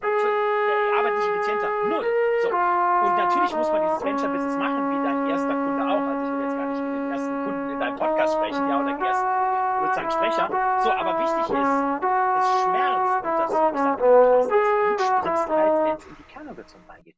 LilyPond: \new Staff \with { instrumentName = "trombone" } { \time 4/4 \tempo 4 = 120 gis'1 | ais'4 f'2 dis'4 | cis'1~ | cis'1 |
dis'4 cis'4 fis'2 | e'4 fis'4 e'4 cis'4 | fis'2~ fis'8 e'8 dis'8 cis'8 | b4 gis'4 fis'8 e'8 dis'4 | }